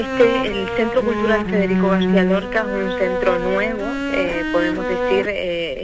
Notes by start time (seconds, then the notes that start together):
0.00 C4
0.48 A#3
1.00 G#3
1.45 F#3
2.40 B3
3.79 C#4
4.32 D#4
4.75 B3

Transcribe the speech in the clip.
este, el Centro Cultural Federico García Lorca es un centro nuevo, eh, podemos decir, eh,